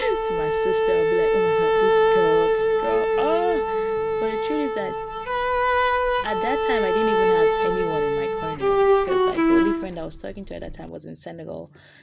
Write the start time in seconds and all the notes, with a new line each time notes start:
0.00 A4
5.26 B4
6.25 A4
8.60 G4
9.08 F#4
9.36 E4